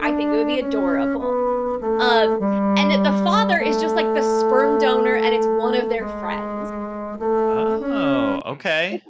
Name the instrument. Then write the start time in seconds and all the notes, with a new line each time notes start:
bassoon
0.00 D4
0.59 C#4
1.18 B3
1.80 A3
2.38 G3
3.58 A3
5.98 G#3
7.19 A3
7.79 C#4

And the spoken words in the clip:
I think it would be adorable. Um, and that the father is just like the sperm donor and it's one of their friends. Oh, okay.